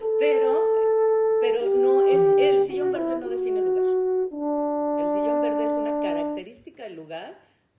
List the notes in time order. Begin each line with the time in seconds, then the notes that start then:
0.00 A4
1.61 G4
2.68 F#4
2.94 E4
3.24 F#4
4.31 D4